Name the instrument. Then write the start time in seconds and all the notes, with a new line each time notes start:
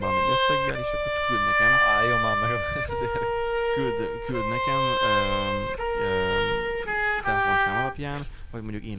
oboe
0.00 C5
0.73 D5
2.88 A#4
4.32 C5
5.78 A#4
6.86 G#4
7.24 G4